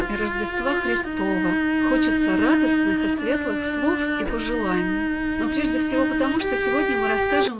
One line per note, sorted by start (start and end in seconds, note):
0.00 1.04 F4
1.04 3.17 D#4
3.17 4.24 D4
4.29 6.39 D#4
6.39 7.47 G4